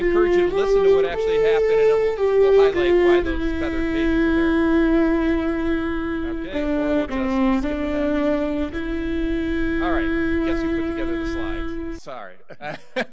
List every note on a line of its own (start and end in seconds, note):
0.00 0.51 F4
0.51 1.06 G4
1.13 2.17 A4
2.17 2.72 G4
2.73 3.24 F4
3.24 6.52 E4
6.53 7.07 D4
7.09 7.62 C4
7.62 8.71 D4
8.72 11.99 E4